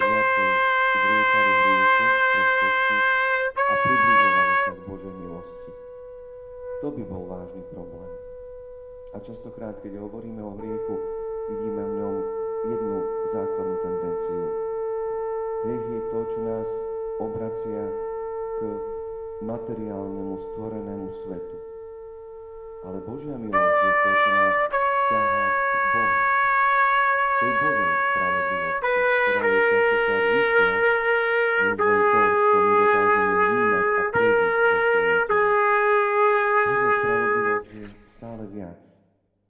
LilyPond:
\new Staff \with { instrumentName = "trumpet" } { \time 4/4 \tempo 4 = 51 c''2. cis''4 | b'1~ | b'4 a'2.~ | a'1~ |
a'1 | d''4 cis''2.~ | cis''8 b'8 ais'2 gis'4~ | gis'4 ais'4 gis'2 | }